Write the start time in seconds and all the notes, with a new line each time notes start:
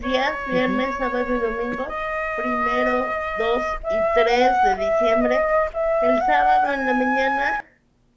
0.02 C#5
1.88 D#5
3.83 E5
4.27 F#5
4.76 E5
5.21 D#5
5.73 E5
6.20 F#5
6.65 G#5